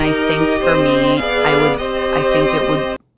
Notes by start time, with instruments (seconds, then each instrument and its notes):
0.00 cello D#4, viola G4, violin A#4 D#5
0.59 cello C4, violin C5
1.15 cello B3, viola G#4, violin D5 F5
1.77 cello C4, viola G4, violin C5 D#5